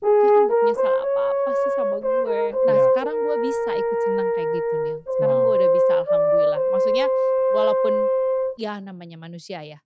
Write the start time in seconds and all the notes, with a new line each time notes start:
0.02 G#4
0.49 A#4
0.75 C5
1.00 C#5
2.02 C5
2.26 A#4
2.52 C5
3.01 A#4
5.06 C5
6.06 D5
6.55 C5